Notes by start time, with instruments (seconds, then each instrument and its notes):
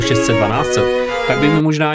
0.00 cello C#4, viola E4, violin G#4 C#5
0.30 violin A#4
0.52 cello B3, viola F#4, violin B4 D#5
1.08 cello A#3, viola G#4, violin F5
1.35 cello G#3